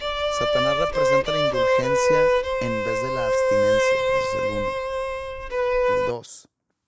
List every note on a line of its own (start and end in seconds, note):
0.00 0.92 D5
0.93 1.24 C5
1.25 1.53 D5
1.53 1.82 C5
1.82 2.43 B4
2.43 5.49 C5
5.50 6.11 B4